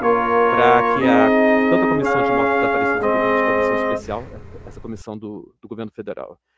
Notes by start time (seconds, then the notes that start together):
0.00 A#3 F4 A#4 C#5
0.99 C4 D#4 G#4 D#5
2.00 C#4 F5
3.00 G#3 C4 D#5